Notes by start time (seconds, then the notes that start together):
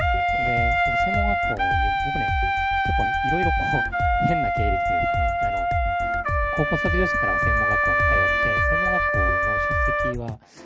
0.00 F5
1.58 G5
3.91 F5
6.24 D5